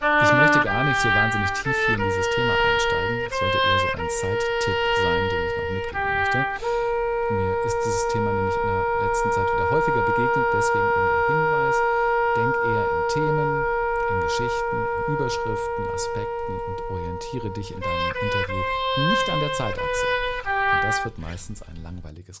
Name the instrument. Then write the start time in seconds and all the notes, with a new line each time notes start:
oboe
0.01 D4
0.65 G4
1.65 A4
1.98 A#4
3.30 C5
3.97 A#4
5.93 G4
6.61 A#4
17.80 C5
18.14 B4
18.48 C5
19.76 B4
20.44 G4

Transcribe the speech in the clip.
ich möchte gar nicht so wahnsinnig tief hier in dieses Thema einsteigen. Das sollte eher so ein Zeittipp sein, den ich noch mitgeben möchte. Mir ist dieses Thema nämlich in der letzten Zeit wieder häufiger begegnet, deswegen eben der Hinweis, denk eher in Themen, in Geschichten, in Überschriften, Aspekten und orientiere dich in deinem Interview nicht an der Zeitachse, denn das wird meistens ein langweiliges